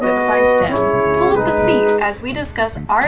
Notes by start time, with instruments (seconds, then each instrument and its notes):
0.00 tuba B3, trombone F#4, horn B4, trumpet D#5
0.68 tuba C#4, trombone E4, horn G#4, trumpet C#5
1.34 tuba G#3, trombone D#4, trumpet B4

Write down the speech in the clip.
Vivify STEM, pull up a seat as we discuss our